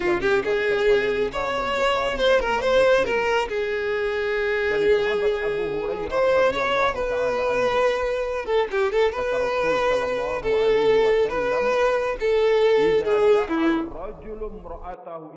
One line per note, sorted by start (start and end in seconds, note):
0.00 0.21 F4
0.21 0.42 G4
0.44 1.31 G#4
1.32 2.18 C#5
2.18 2.39 C5
2.39 2.61 A#4
2.61 3.04 C5
3.04 3.48 A#4
3.48 6.09 G#4
6.10 6.52 C5
6.52 6.94 C#5
6.94 8.45 B4
8.45 8.67 A4
8.71 8.92 G4
8.92 9.12 A4
9.12 10.42 B4
10.42 11.29 A4
11.29 12.16 B4
12.20 13.04 A4
13.04 13.48 G#4
13.48 13.92 E4